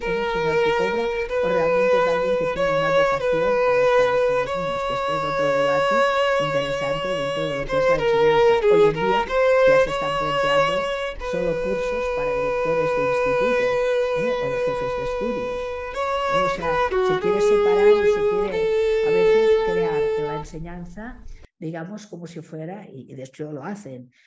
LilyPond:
\new Staff \with { instrumentName = "violin" } { \time 4/4 \tempo 4 = 94 ais'2 b'2 | cis''4 b'2 cis''4~ | cis''1 | c''8 ais'4 gis'8 ais'8 c''4 cis''8~ |
cis''4. b'2~ b'8~ | b'1~ | b'4 cis''4 b'8 fis'8 gis'4~ | gis'4 a'2. | }